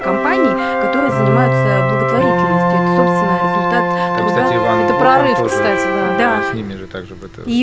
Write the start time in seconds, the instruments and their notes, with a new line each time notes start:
0.00 double bass C4, trombone G4, saxophone C5, trumpet E5
0.57 trumpet F5
1.08 double bass C3, trumpet E5
2.17 double bass F3, trombone F4, trumpet A5
4.35 double bass F4
5.46 double bass E4, trombone G4, trumpet G5